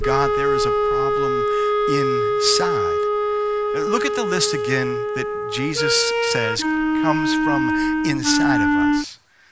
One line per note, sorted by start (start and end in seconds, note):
0.01 5.75 G#4
5.75 6.57 A#4
6.58 8.22 D#4
8.22 9.04 D4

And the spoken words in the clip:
God, there is a problem inside. Look at the list again that Jesus says comes from inside of us.